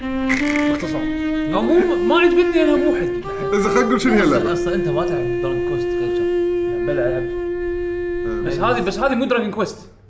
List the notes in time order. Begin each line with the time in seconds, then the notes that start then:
0.00 C4
0.39 D4
0.81 D#4
1.60 F4
3.23 G4
4.03 F4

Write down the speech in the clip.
باختصار أو مو ما عجبتني لأنها مو حقي إذا خلينا نقول شنو هي اللعبة؟ أصلا أنت ما تلعب Dragon Quest غير شر لا بلا ألعب آه، بس هذه بس هذه مو Dragon Quest